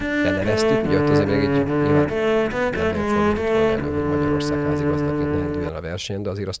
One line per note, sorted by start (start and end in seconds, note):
0.00 0.41 D4
0.43 0.85 A3
0.85 1.27 D3
1.27 1.66 C#3
1.66 2.08 D3
2.09 2.51 A3
2.51 2.72 B3
2.75 2.95 A3
2.95 3.36 G#3
3.36 3.78 A3
3.80 5.69 D3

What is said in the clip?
beneveztük, ugye ott azért még egy nyilván nem nagyon fordulhatott volna elő, hogy Magyarország házigazdaként ne induljon a verseny, de azért azt